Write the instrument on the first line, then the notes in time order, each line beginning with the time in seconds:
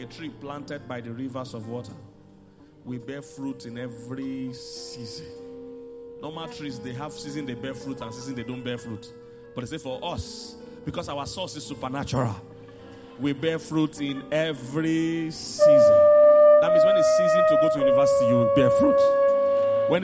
horn
0.00 A#4
15.58 D5
16.65 D#5
17.78 C#5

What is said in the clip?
a tree planted by the rivers of water. We bear fruit in every season. Normal trees, they have season they bear fruit and season they don't bear fruit. But they say for us, because our source is supernatural, we bear fruit in every season. That means when it's season to go to university, you will bear fruit. When